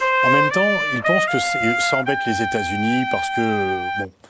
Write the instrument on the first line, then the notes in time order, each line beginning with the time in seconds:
trumpet
0.00 C5
0.50 D5
1.03 D#5
1.27 F5
2.05 G5